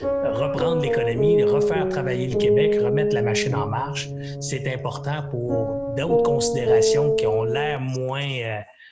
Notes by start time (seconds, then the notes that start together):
0.01 C#4
0.58 B3
0.85 A#3
1.16 G#3
1.72 F#3
2.33 G#3
3.48 C#3
5.48 C#4
6.08 A#3
6.63 A3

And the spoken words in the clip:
reprendre l'économie, refaire travailler le Québec, remettre la machine en marche, c'est important pour d'autres qui ont l'air moins, euh,